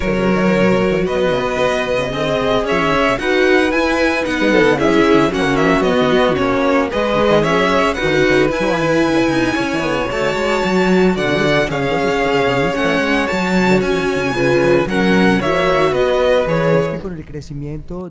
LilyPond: <<
  \new Staff \with { instrumentName = "violin" } { \time 4/4 \tempo 4 = 113 cis''2 dis''2~ | dis''4 e''4 fis''4 gis''4 | fis''4 e''4 fis''8 e''8 dis''4 | cis''4 dis''4 e''4 fis''4 |
gis''2. a''4~ | a''4 fis''4 f''2 | fis''4 a''4 gis''2 | fis''4 e''4 dis''4 cis''4 | }
  \new Staff \with { instrumentName = "violin" } { \time 4/4 ais'2 b'2 | dis''4 cis''4 b'2~ | b'8 a'8 gis'4 fis'2~ | fis'4 b'4 cis''4 b'4~ |
b'2 cis''2~ | cis''4 d''4 cis''2~ | cis''2. b'4 | ais'4 cis''4 b'2 | }
  \new Staff \with { instrumentName = "viola" } { \time 4/4 fis'1 | gis'2 fis'4 e'4 | dis'4 e'4 cis'4 b4 | cis'4 gis'2 fis'4 |
e'2. fis'4~ | fis'2 gis'2 | cis'4 fis'2 f'4 | cis'4 fis'2 gis'4 | }
  \new Staff \with { instrumentName = "cello" } { \time 4/4 fis2 b2 | c'4 cis'4 dis'4 e'4 | b4 cis'4 ais4 b4 | ais4 gis4 cis'4 dis'4 |
e'4. dis'8 cis'8 b8 a8 gis8 | fis4 d4 cis'2 | a8 gis8 fis4 cis'4 cis4 | fis4 ais4 b4 e4 | }
>>